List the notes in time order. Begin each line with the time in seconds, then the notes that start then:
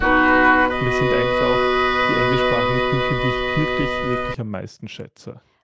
0.00 B2 D#4 F#4 B4
0.68 F#4 B4 D#5